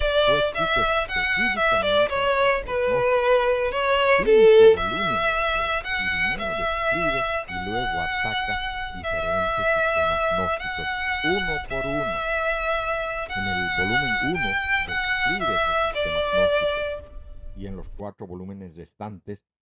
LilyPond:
\new Staff \with { instrumentName = "violin" } { \time 4/4 \tempo 4 = 113 d''4 e''4 fis''4 e''8 d''8 | cis''4 b'2 cis''4 | a'4 e''2 fis''4 | e''2 fis''2~ |
fis''4 e''2. | fis''2 e''2~ | e''4 fis''2 g''4 | fis''4 e''4 d''2 | }